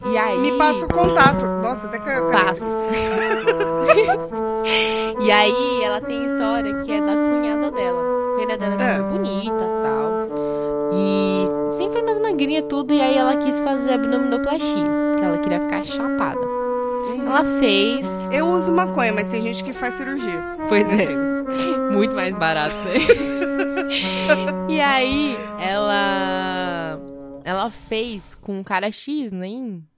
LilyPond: \new Staff \with { instrumentName = "bassoon" } { \time 4/4 \tempo 4 = 70 b4 e8 fis8 gis8 e8 a4 | e4 a4 b4 cis'4 | d'4 b4 g4 a4 | d2. d'4 |
cis'4 d'4. cis'8 b4 | cis'4 fis2 fis'8 f'8 | dis'8 cis'8 c'4 gis4 cis'4 | fis4 gis4 cis2 | }